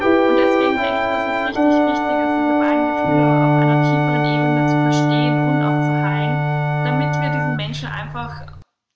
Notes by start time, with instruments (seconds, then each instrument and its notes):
0.00 tuba E4, trombone G4, horn B4, trumpet G5
0.75 tuba C#4, trombone E4, horn A4
1.52 trombone D4, tuba D4, trumpet F#5
3.04 tuba D3